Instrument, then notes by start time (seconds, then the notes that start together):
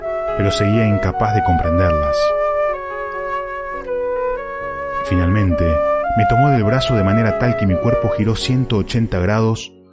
flute
0.00 E5
1.10 F#5
1.62 D5
2.72 C#5
3.85 B4
4.36 C#5
5.49 D5
6.03 F5
6.60 E5
7.68 D5